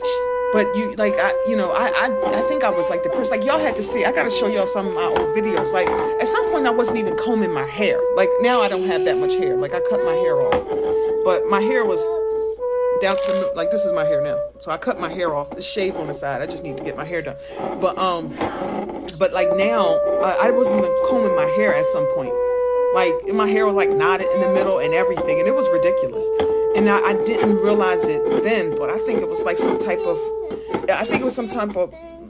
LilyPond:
\new Staff \with { instrumentName = "horn" } { \time 4/4 \tempo 4 = 62 b'4 c''2. | b'4 a'2. | b'4 fis'4 b'4 a'4~ | a'4 b'8 cis''8 d''4 cis''4~ |
cis''1 | d''4 c''2 b'4 | g'4 c''8 b'8 c''4 a'4~ | a'1 | }